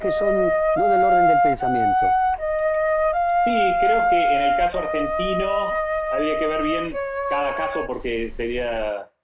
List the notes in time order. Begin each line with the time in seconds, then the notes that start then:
0.00 D#5
0.76 F5
1.58 F#5
2.38 D#5
3.13 F5
4.72 D#5
6.92 C#5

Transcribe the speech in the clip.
que son no del orden del pensamiento. Sí, creo que en el caso argentino habría que ver bien cada caso porque sería,